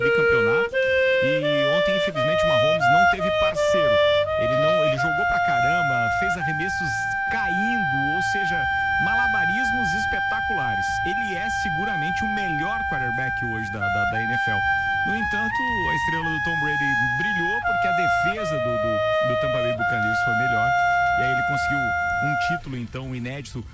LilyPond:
\new Staff \with { instrumentName = "clarinet" } { \time 4/4 \tempo 4 = 85 ais'4 c''4 d''4 dis''4 | f''8 dis''8 d''4 dis''4 f''4~ | f''4 g''2.~ | g''1~ |
g''2.~ g''8 f''8 | g''4. gis''8 ais''4 gis''4~ | gis''4 f''4 dis''2 | f''1 | }